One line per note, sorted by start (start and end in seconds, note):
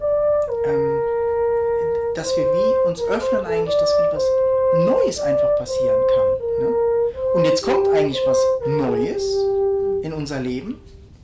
0.00 0.48 D5
0.48 2.20 A#4
2.22 2.96 C5
2.97 3.19 A#4
3.19 3.44 C5
3.46 3.66 A4
3.66 4.15 D5
4.15 5.13 C5
5.16 5.65 D5
5.67 6.40 C5
6.40 7.13 A#4
7.14 7.61 C5
7.61 8.11 G4
8.12 8.60 C5
8.60 8.84 A#4
8.84 9.09 G#4
9.10 10.08 G4